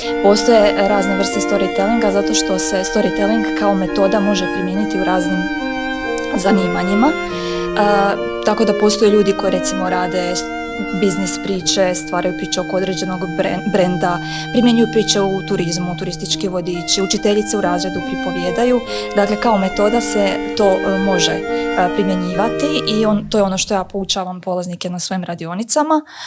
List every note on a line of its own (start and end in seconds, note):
0.00 0.86 A#3
0.00 0.85 D4
0.00 5.58 A#4
0.00 2.14 F5
0.85 1.30 C4
0.85 1.28 D#4
1.30 1.72 D4
1.30 1.73 F4
1.72 2.14 A#3
1.72 2.16 D4
2.14 3.87 D#4
2.14 3.84 D#4
2.14 3.86 G5
3.84 4.72 D4
3.84 4.70 F4
3.84 4.72 G#5
4.71 6.43 D#4
4.71 5.16 D#4
4.71 6.43 G5
5.16 5.59 D4
5.58 6.01 C4
5.58 7.29 C5
6.04 6.44 A#3
6.43 6.85 A3
6.43 9.00 F4
6.43 7.28 F5
6.85 7.28 G3
7.28 8.14 F3
7.28 7.72 A#4
7.28 8.14 D#5
7.72 8.15 A4
8.14 8.57 A#3
8.14 17.99 A#4
8.14 9.00 D5
8.60 9.03 G#3
9.00 9.45 G3
9.00 10.72 D#4
9.00 9.86 D#5
9.45 9.86 C4
9.86 11.57 A#3
9.86 11.57 F5
10.72 11.57 D4
11.57 16.30 D#3
11.57 19.72 D#4
11.57 16.72 G5
16.30 17.58 D#4
16.72 17.15 F5
17.16 18.85 G5
17.61 18.02 D4
17.99 18.43 C4
17.99 19.70 C5
18.43 18.84 A#3
18.84 20.56 G#3
18.84 20.57 F5
19.72 20.58 D4
19.72 23.15 A#4
20.57 21.00 G3
20.57 21.45 D#4
20.57 21.42 G5
21.02 21.45 G#3
21.42 22.30 A#3
21.42 22.30 D4
21.42 21.84 F5
21.86 23.15 D#5
22.30 23.16 D#3
22.30 23.16 G4